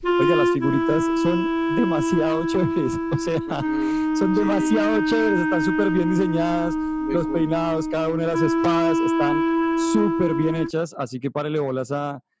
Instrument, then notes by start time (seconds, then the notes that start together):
clarinet
0.03 F4
0.58 E4
3.57 D#4
8.31 E4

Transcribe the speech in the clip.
oiga, las figuritas son demasiado chéveres. O sea, son Sí. demasiado chéveres, están súper bien diseñadas, muy los cool. peinados, cada una de las espadas están súper bien hechas, así que párele bolas a,